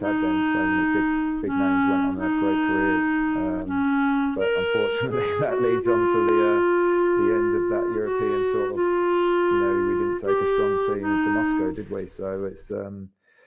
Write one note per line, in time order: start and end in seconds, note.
0.00 1.44 D#4
1.44 2.17 C#4
2.17 3.63 D#4
3.65 4.37 C#4
4.37 5.09 A#4
5.09 5.45 G#4
5.46 5.82 F#4
5.82 8.02 F4
8.02 8.74 F#4
8.74 10.20 F4
10.24 10.97 G4
10.99 11.72 D#4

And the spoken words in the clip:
had them. So many big big names went on and had great careers. Um, but unfortunately, that leads on to the uh, the end of that European sort of. You know, we didn't take a strong team into Moscow, did we? So it's um,